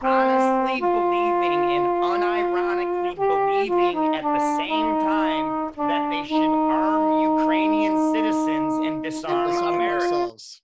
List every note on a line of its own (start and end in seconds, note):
0.01 0.78 C4
0.78 3.13 F4
3.16 3.66 G4
3.66 3.92 F4
3.92 4.18 D#4
4.19 4.66 D4
4.66 5.71 D#4
5.74 6.26 D4
6.26 9.23 D#4
9.23 10.28 F4